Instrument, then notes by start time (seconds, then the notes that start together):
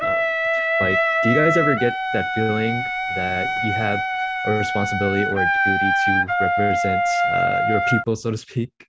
trumpet
0.00 E5
1.77 F#5
5.35 G5
6.27 F5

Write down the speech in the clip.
Um, like, do you guys ever get that feeling that you have a responsibility or a duty to represent uh, your people, so to speak?